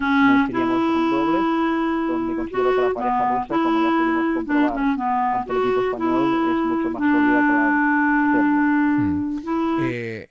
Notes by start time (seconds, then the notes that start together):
0.00 C#4
0.51 E4
2.50 F#4
2.95 B3
3.49 E4
4.45 D4
4.72 C#4
4.96 B3
5.45 F#4
5.96 E4
6.96 D4
9.43 E4